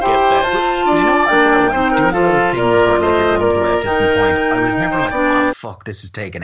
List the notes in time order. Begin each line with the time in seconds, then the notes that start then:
0.00 E4 G4 C5 G5
0.42 F4 A5
0.85 D4 D5
1.27 A#3 D4 G5
1.71 C4 D#4 C5
1.92 A#4
2.11 F3 F4 A4 F5
2.55 A#3 A#4 D5
2.99 A3 C5 D#5
3.39 A#3 A#4 D5
3.84 D#3 D#4 G5
4.71 D#4
4.91 C5
5.10 B3 D4 D5